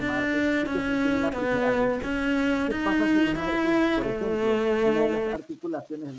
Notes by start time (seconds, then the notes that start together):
0.00 D4
0.66 C#4
1.32 B3
2.03 C#4
2.71 D#4
3.36 E4
4.02 A3